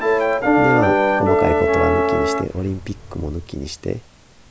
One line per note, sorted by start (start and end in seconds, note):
0.00 0.42 A3
0.00 0.41 E4
0.00 0.43 C#5
0.00 0.20 A5
0.20 0.40 G5
0.41 1.65 D4
0.41 0.85 D4
0.41 0.83 A4
0.41 0.82 F5
0.82 1.23 G3
0.82 1.22 B4
0.82 1.22 G5
1.22 2.46 A3
1.22 2.45 A4
1.22 2.47 E5
1.65 2.46 C#4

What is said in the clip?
で、まあ、細かいことは抜きにして、オリンピックも抜きにして、